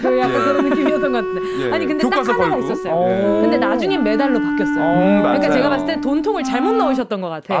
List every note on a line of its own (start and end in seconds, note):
0.02 3.20 F#4
3.20 3.84 E4
3.84 6.37 D4
6.37 7.01 C4